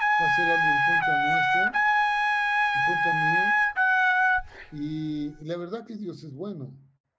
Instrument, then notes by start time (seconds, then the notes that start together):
trumpet
0.00 G#5
1.01 F#5
1.73 G#5
3.75 F#5